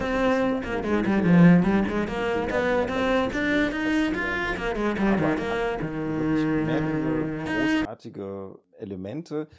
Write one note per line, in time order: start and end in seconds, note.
0.00 0.62 C4
0.63 0.83 A#3
0.83 1.04 G#3
1.05 1.23 G3
1.23 1.63 F3
1.63 1.84 G3
1.88 2.07 G#3
2.07 2.48 A#3
2.50 2.88 B3
2.88 3.29 C4
3.33 3.71 D4
3.71 4.13 D#4
4.15 4.56 F4
4.56 4.75 A#3
4.75 4.96 G#3
4.97 5.18 G3
5.18 5.37 D#3
5.37 5.78 A#3
5.81 7.46 D#3
7.46 7.85 D#4